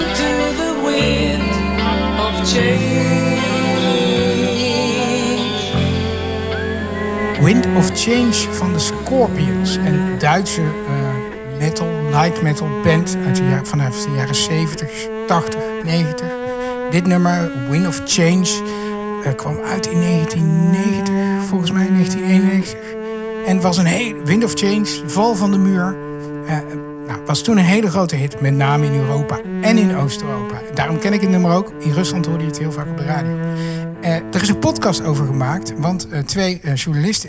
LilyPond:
\new Staff \with { instrumentName = "cello" } { \time 4/4 \tempo 4 = 53 b8 a8 g4 fis8 e8 fis4 | gis4 a4 gis8 fis8 gis4 | fis4 gis4 a4 gis8 fis8 | gis4 a4 b4 cis'4 |
gis4 a4 g4 fis4 | a4 d2.~ | d4 a4 fis8 gis8 a4 | d4 e4 a,2 | }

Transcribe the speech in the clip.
to the wind of change. Wind of Change van de Scorpions. Een Duitse eh, metal, light metal band uit de jaar, vanaf de jaren 70, 80, 90. Dit nummer, Wind of Change, eh, kwam uit in 1990, volgens mij 1991. En was een hele Wind of Change, val van de muur. Eh, nou, was toen een hele grote hit, met name in Europa en in Oost-Europa. Daarom ken ik het nummer ook. In Rusland hoorde je het heel vaak op de radio. Eh, er is een podcast over gemaakt, want eh, twee journalisten